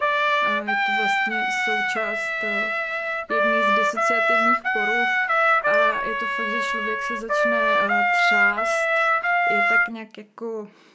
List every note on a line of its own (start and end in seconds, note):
0.00 0.65 D5
0.66 1.30 G5
1.30 1.95 F#5
1.95 3.27 E5
3.29 3.95 D5
3.95 4.61 E5
4.63 5.28 F#5
5.28 5.61 E5
5.63 5.92 D5
5.92 7.24 C#5
7.28 7.88 D5
7.88 8.54 F5
8.56 9.22 E5
9.22 9.88 F5